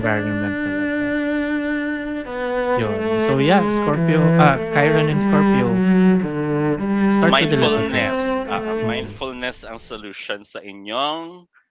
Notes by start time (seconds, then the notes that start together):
0.00 D4
2.25 B3
2.82 A3
3.37 G#3
3.95 E3
4.53 A3
5.13 G3
5.64 F#3
6.22 D3
6.78 G3
7.36 A3
7.90 C4
8.46 A3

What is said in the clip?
environment talaga. Yun. So yeah, Scorpio, ah, Chiron and Scorpio. Start with the little mindfulness. things. ah, Mm. mindfulness ang solution sa inyong